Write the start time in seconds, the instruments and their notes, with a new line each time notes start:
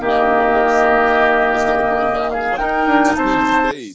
0.00 bassoon D#3, clarinet A#3, oboe G4, flute D#5
2.30 oboe G#4, flute F5
2.56 clarinet D#4, bassoon D#4, oboe A#4, flute G5
2.86 bassoon D4
3.15 bassoon C4, oboe C5, flute A5